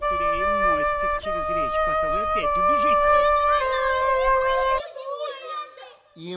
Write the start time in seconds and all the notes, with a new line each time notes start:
0.01 D5
1.22 D#5
2.42 D5
3.59 C5